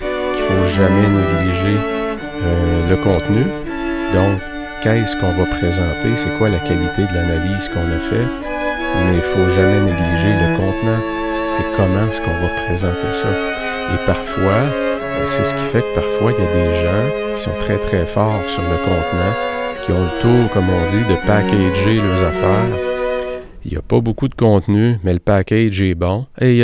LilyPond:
<<
  \new Staff \with { instrumentName = "violin" } { \time 4/4 \tempo 4 = 82 d''4 e''2 fis''4~ | fis''4 a''4 fis''2~ | fis''2.~ fis''8 gis''8~ | gis''8 fis''4 gis''4 a''4.~ |
a''8 gis''4 fis''2 e''8 | dis''8 e''4 dis''2~ dis''8~ | dis''4 f''2 fis''4~ | fis''2 e''4 dis''4 | }
  \new Staff \with { instrumentName = "violin" } { \time 4/4 fis'4 b'8 g'8 a'2~ | a'1~ | a'2.~ a'8 b'8 | cis''8 d''2 cis''4.~ |
cis''4. dis''2 cis''8 | c''8 cis''4 c''2~ c''8~ | c''4 cis''2. | b'4 ais'8 b'8 cis''8 ais'8 b'4 | }
  \new Staff \with { instrumentName = "viola" } { \time 4/4 d'2 cis'4 d'4~ | d'4 e'4 d'2~ | d'2~ d'8 e'4 d'8 | e'8 fis'4 e'2~ e'8~ |
e'4. a'4 gis'4.~ | gis'1~ | gis'2. fis'8 e'8 | dis'4 cis'4 fis'2 | }
  \new Staff \with { instrumentName = "cello" } { \time 4/4 b8 a8 g8 e8 a4 d4~ | d4 cis'4 d'2 | d4. d'4 cis'4 b8~ | b4. e4 a4.~ |
a4. cis'4 c'4 cis'8~ | cis'8 cis4 gis2~ gis8~ | gis4 cis'4 b4 ais4 | b4 fis8 gis8 ais8 fis8 b4 | }
>>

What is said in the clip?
qu'il ne faut jamais négliger euh, le contenu. Donc, qu'est-ce qu'on va présenter, c'est quoi la qualité de l'analyse qu'on a fait, mais il ne faut jamais négliger le contenant. C'est comment est-ce qu'on va présenter ça. Et parfois, euh, c'est ce qui fait que parfois, il y a des gens qui sont très, très forts sur le contenant, qui ont le tour, comme on dit, de packager leurs affaires. Il n'y a pas beaucoup de contenu, mais le package est bon, et il y